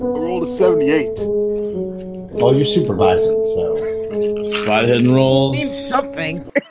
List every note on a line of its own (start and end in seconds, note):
0.00 0.58 B3
0.58 1.17 A3
1.17 1.73 G#3
1.73 2.32 F#3
2.34 2.93 G#3
2.96 4.10 A3
4.10 5.28 G#3
5.28 6.45 C#4